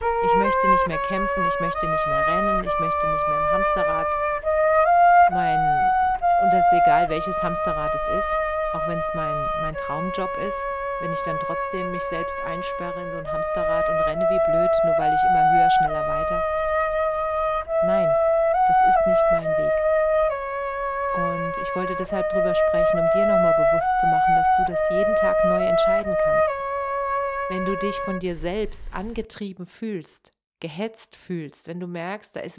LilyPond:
\new Staff \with { instrumentName = "flute" } { \time 4/4 \tempo 4 = 68 ais'8 c''8 cis''4 dis''4 d''4~ | d''4 dis''8 f''8 fis''4 f''4 | dis''2. cis''4~ | cis''2. dis''4 |
e''4 fis''4 dis''2 | e''4 fis''8 e''8 dis''4 cis''4~ | cis''4 dis''4 e''4 fis''4 | dis''4 e''8 dis''8 cis''2 | }